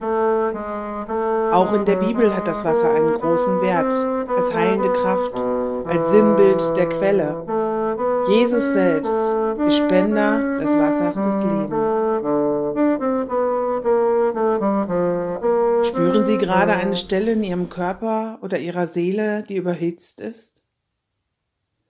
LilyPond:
\new Staff \with { instrumentName = "bassoon" } { \time 4/4 \tempo 4 = 113 a4 gis4 a4 gis8 fis8 | gis4 ais4 b4 c'4 | b8 a8 b4 b,4 e4~ | e2 a4 b4 |
cis'4 a4 d'4 cis'4 | d'4 g4 a4 d4 | d'8 c'8 b4 ais4 a8 g8 | f4 ais4 c'4 f4 | }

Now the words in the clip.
Auch in der Bibel hat das Wasser einen großen Wert, als heilende Kraft, als Sinnbild der Quelle, Jesus selbst ist Spender des Wassers des Lebens. Spüren Sie gerade eine Stelle in Ihrem Körper oder Ihrer Seele, die überhitzt ist?